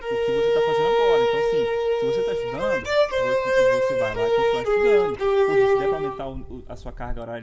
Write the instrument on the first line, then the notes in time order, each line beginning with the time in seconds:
violin
0.00 A#4
2.58 C5
2.84 D5
3.10 C5
4.14 A#4
4.64 G#4
5.19 G4